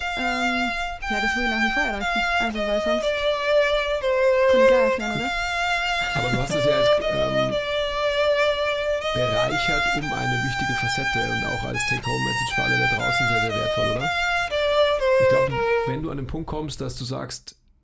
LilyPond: \new Staff \with { instrumentName = "violin" } { \time 4/4 \tempo 4 = 120 f''2 g''2 | f''4 dis''4 d''2 | c''2 f''2~ | f''4 d''4 dis''4 d''4~ |
d''2 dis''4 f''4 | g''2.~ g''8 gis''8 | ais''4 g''4 f''4 dis''4 | f''4 d''4 c''4 ais'4 | }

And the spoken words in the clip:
Ähm, ja, das will ich nach wie vor erreichen. Also, weil sonst kann ich gleich erfahren, Gut. oder? Aber du hast es ja jetzt ähm, bereichert um eine wichtige Facette und auch als Take-Home-Message für alle da draußen sehr, sehr wertvoll, oder? Ich glaube, wenn du an den Punkt kommst, dass du sagst,